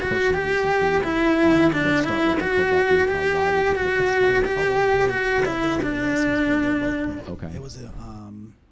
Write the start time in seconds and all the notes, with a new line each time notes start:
0.00 F#4
0.33 G4
1.03 E4
1.72 D4
2.03 E4
2.40 F#4
3.08 G4
3.75 F#4
4.44 G4
5.09 F#4
5.45 E4
5.82 D4